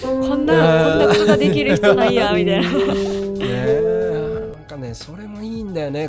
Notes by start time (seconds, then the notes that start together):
0.02 C4
0.47 A#3
0.93 G#3
1.83 G3
2.29 F3
2.72 G3
3.63 A3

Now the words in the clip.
こんなこんなことができる人なんやみたいな。ねえなんかねそれもいいんだよね。